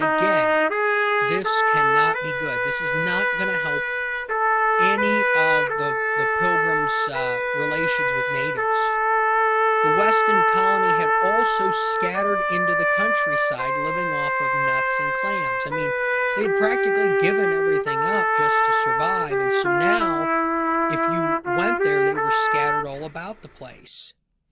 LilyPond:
\new Staff \with { instrumentName = "trumpet" } { \time 4/4 \tempo 4 = 84 dis'4 gis'4 a'4 b'4~ | b'2 a'4 b'4 | a'2 b'2 | a'1~ |
a'4 d''2 c''4~ | c''2 b'4 g'4~ | g'4 a'2 g'8 f'8 | e'2 f'8 g'8 a'4 | }